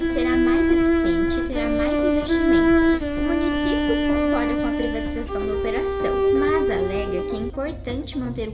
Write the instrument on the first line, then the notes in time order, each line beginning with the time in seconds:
viola
0.00 E4
1.54 D4
2.28 E4
3.00 D4
5.27 G4